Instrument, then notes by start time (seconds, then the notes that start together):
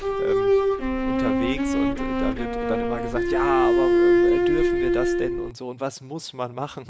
viola
0.00 G4
0.79 C4
1.56 C#4
1.96 C4
2.37 A#3
3.15 F4